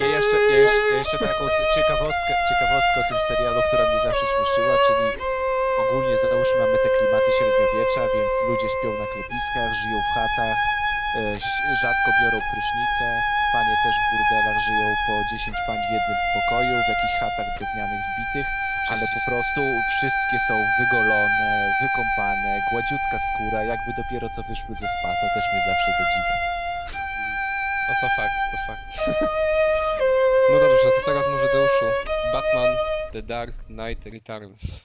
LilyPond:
\new Staff \with { instrumentName = "violin" } { \time 4/4 \tempo 4 = 58 gis'4 dis''4 f''4 dis''4 | cis''4 c''2.~ | c''4 gis''2 g''4 | gis''2. f''4~ |
f''4 g''2.~ | g''1 | f''2 g''2 | dis''4 c''4 cis''4 dis''4 | }